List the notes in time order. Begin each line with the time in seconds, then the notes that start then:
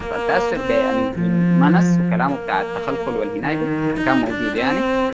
0.00 A#3
0.55 C4
1.15 F3
2.29 A#3
3.42 D#3
3.96 D#4
4.29 D4
4.56 C4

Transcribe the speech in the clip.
التأثر بأنكزيمانس وكلامه بتاع التخلخل والهناية دي كان موجود يعني.